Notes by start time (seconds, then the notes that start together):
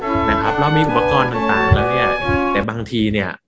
0.00 C#4 E4 A4 E5
0.42 D4 F#5
0.87 B3 B4 G#5
1.31 A3 C#4 C#5 A5
1.52 F#4
1.74 B3 D5 G#5
2.19 C#4 F4 C#5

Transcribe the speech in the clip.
นะครับเรามีอุปกรณ์ต่างๆ แล้วเนี่ยแต่บางทีเนี่ย